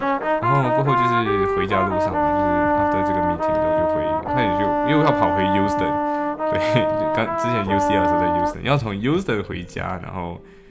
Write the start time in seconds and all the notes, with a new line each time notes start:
0.00 C#4
0.21 D#4
0.42 F4
0.63 D#4
0.86 F4
1.25 G4
1.70 F4
1.90 D#4
2.12 D4
3.38 D#4
4.27 D4
6.38 D#4
7.24 E4
7.68 D4